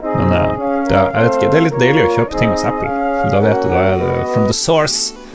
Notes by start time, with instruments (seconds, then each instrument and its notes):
0.00 bassoon C4, horn D#4, saxophone G#4, flute D#5
0.55 horn C#4, bassoon C#4, flute F5
0.84 saxophone A#4
1.13 bassoon A3, horn C4, saxophone C5
1.69 bassoon A#3, horn F4, flute C#5
1.75 saxophone A#4
2.26 bassoon C4, horn D#4, saxophone G#4, flute D#5
2.84 bassoon C#4, horn C#4, flute F5
3.39 bassoon A#3, saxophone F#4, flute F#5
3.96 horn B3, bassoon B3, flute D#5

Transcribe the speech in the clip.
Men Mm. eh, det, er- jeg vet ikke, det er litt deilig å kjøpe ting hos Apple, for da vet du, da er det from the source,